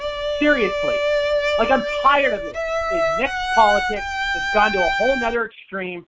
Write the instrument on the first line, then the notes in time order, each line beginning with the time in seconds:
violin
0.00 D5
2.53 E5
3.24 F#5
3.95 G5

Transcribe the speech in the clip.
Seriously. Like, I'm tired of this. They've mixed politics. It's gone to a whole nother extreme.